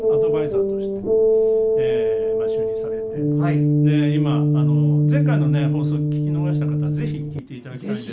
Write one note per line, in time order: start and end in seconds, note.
0.00 0.50 A3
0.50 1.02 G3
1.05 3.14 A3
3.14 7.35 D3